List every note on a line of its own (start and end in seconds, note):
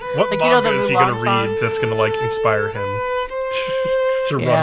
0.00 1.09 B4
1.12 2.74 A4
2.74 3.28 B4
3.29 4.33 C5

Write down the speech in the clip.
What like manga you know the is he going to read song. that's going to like inspire him to Yeah.